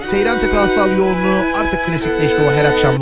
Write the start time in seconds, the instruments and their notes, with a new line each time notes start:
0.00 cello D#4, viola F#4, violin F#5
0.06 violin B4
1.00 cello E4, viola E4, violin G#5
1.99 cello B3, violin A4 F#5
2.49 viola D#4